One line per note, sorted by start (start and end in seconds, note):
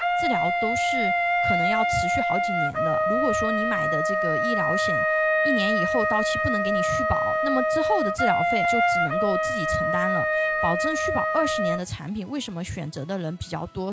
0.00 2.73 F5
2.74 8.17 D#5
8.17 9.08 F5
9.09 11.81 D#5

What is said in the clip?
治疗都是。可能要持续好几年的。如果说你买的这个医疗险一年以后到期不能给你续保，那么之后的治疗费就只能够自己承担了。保证续保二十年的产品，为什么选择的人比较多？